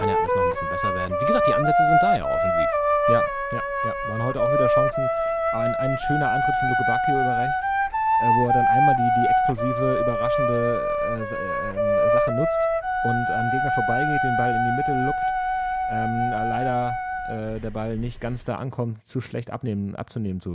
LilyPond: \new Staff \with { instrumentName = "flute" } { \time 4/4 \tempo 4 = 110 a'8 b'8 cis''4 d''4 f''4 | e''4 d''4 cis''2 | d''4 e''2 fis''4~ | fis''2 g''8 a''4 g''8~ |
g''8 fis''4 d''2~ d''8~ | d''8 cis''4 d''4 e''4 fis''8~ | fis''1~ | fis''1 | }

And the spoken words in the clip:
Kann ja alles noch ein bisschen besser werden. Wie gesagt, die Ansätze sind da ja auch offensiv. Ja, ja, ja. Waren heute auch wieder Chancen. Ein, ein schöner Antritt von Luke Bacchio über rechts, äh, wo er dann einmal die, die explosive, überraschende äh, ähm, Sache nutzt und am Gegner vorbeigeht, den Ball in die Mitte lupft. Ähm, aber leider äh, der Ball nicht ganz da ankommt, zu schlecht abnehmen, abzunehmen zu